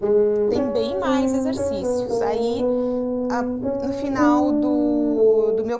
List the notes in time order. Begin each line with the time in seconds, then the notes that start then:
0.01 G#3
0.54 C#4
1.03 C4
1.56 C#4
1.82 B3
2.09 A#3
2.57 B3
3.62 C#4
4.16 D4
5.16 A3